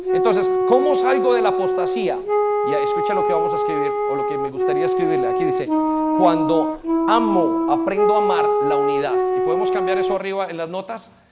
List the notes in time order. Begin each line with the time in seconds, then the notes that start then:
0.00 F#4
2.23 G#4
4.52 F#4
5.63 D#4
6.80 E4
7.91 G#4
9.04 F#4